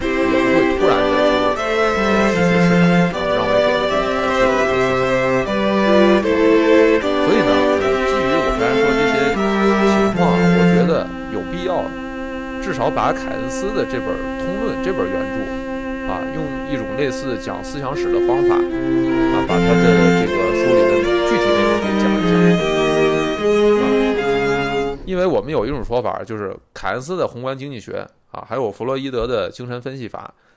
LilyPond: <<
  \new Staff \with { instrumentName = "violin" } { \time 4/4 \tempo 4 = 77 c''4 d''4 e''4 f''4 | d''4 e''2 d''4 | c''4 d''4 e''4 f''4 | e''4 f''4 g''2~ |
g''1~ | g''1~ | g''4 f''4 c''4 d''4 | dis''2. f''4 | }
  \new Staff \with { instrumentName = "violin" } { \time 4/4 g'2 c''2 | d''4. c''16 b'16 c''4 b'4 | a'4 g'2 a'4 | ais'4 c''2.~ |
c''1~ | c''1~ | c''8 ais'8 a'4 c''4 ais'4~ | ais'8 gis'8 g'4 gis'2 | }
  \new Staff \with { instrumentName = "viola" } { \time 4/4 e'4 d'4 a'2 | g'2.~ g'8 f'8 | e'4 d'4 c'2 | g'4 a'4 e'2~ |
e'1~ | e'2. f'4 | e'4 c'4 f'2 | dis'4 ais4 gis8 c'8 gis4 | }
  \new Staff \with { instrumentName = "cello" } { \time 4/4 c'4 b4 a8 g8 f4 | b4 c'4 c4 g4 | a4 b4 c'4 a4 | g4 f4 c'2~ |
c'1~ | c'1 | c4 f4 a4 ais8 gis8 | g8 f8 dis4 gis4 cis4 | }
>>